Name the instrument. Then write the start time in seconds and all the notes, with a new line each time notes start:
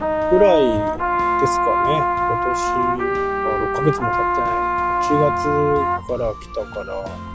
trombone
0.00 D#4
0.99 F4
2.99 G4
4.00 F4